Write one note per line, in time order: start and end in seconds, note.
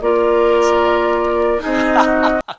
0.00 1.60 A#3
0.00 1.58 F4
0.00 1.62 A#4
0.00 1.61 D5
1.58 2.38 D#4
1.58 2.02 G#4
1.58 2.41 D#5
1.65 2.41 C4
2.05 2.41 F#4